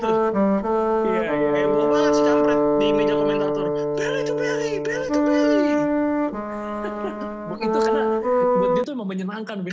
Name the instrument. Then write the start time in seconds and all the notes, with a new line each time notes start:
bassoon
0.00 A3
0.32 G3
0.62 A3
1.25 D3
5.08 D4
6.32 G#3
7.59 A3
8.21 B3